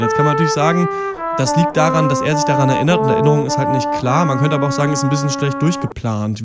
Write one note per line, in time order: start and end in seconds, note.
0.00 0.58 A4
0.58 1.16 G4
1.16 1.44 E4
1.44 1.73 D4
1.74 2.29 C4
2.29 2.87 D4
2.89 3.46 A3
3.46 4.03 D4
4.03 5.90 C#4